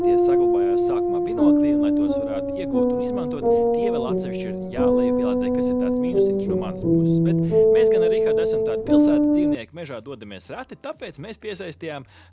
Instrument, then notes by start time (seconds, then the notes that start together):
tuba
0.00 F4
1.38 D4
2.05 C#4
2.72 B3
3.42 A#3
4.07 F#3
4.77 B3
6.12 G3
6.48 F#3
6.83 E3
7.49 A3
8.87 D4